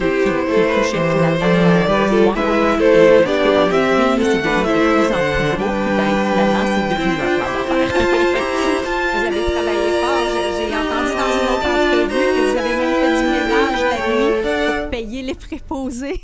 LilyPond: <<
  \new Staff \with { instrumentName = "violin" } { \time 4/4 \tempo 4 = 129 c''2. d''4~ | d''4 e''4 c''4 d''4 | e''4 fis''4 e''4 fis''4 | g''1~ |
g''4 a''4 ais''4 a''4 | ais''1 | a''2 ais''4 gis''8 g''8~ | g''2. fis''4 | }
  \new Staff \with { instrumentName = "violin" } { \time 4/4 g'4 a'8 b'8 c''2 | b'8 a'8 b'4 a'4 g'4~ | g'4 a'8 b'8 c''2 | b'2. c''4~ |
c''1 | d''2. dis''4~ | dis''4 d''4 c''8 b'4.~ | b'4 a'8 b'8 cis''4 d''4 | }
  \new Staff \with { instrumentName = "viola" } { \time 4/4 e'2 g'4 a'4 | g'8 f'8 e'2 d'4 | c'4. d'8 e'4 d'4~ | d'2. e'8 f'8 |
g'8 e'8 f'4 g'4 f'4~ | f'2. g'4~ | g'4 f'4 fis'4 e'4~ | e'2 a'2 | }
  \new Staff \with { instrumentName = "cello" } { \time 4/4 c'8 b8 a4 e4 f4 | g4 gis4 a4 b4 | c'4 a2 d4 | g2. c'8 d'8 |
e'8 c'8 f'4 e'4 f'4 | ais2. dis'8 d'8 | c'4 d'4 dis'4 e'4~ | e'8 d'8 cis'8 b8 a4 d'4 | }
>>